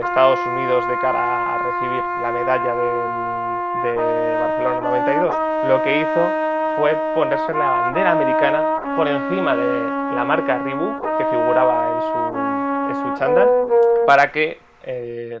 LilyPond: \new Staff \with { instrumentName = "trombone" } { \time 4/4 \tempo 4 = 136 f'1~ | f'1~ | f'4 dis'2 d'4 | dis'1~ |
dis'4 f'4 dis'2 | cis'1~ | cis'4 dis'2. | cis'2 b4 ais4 | }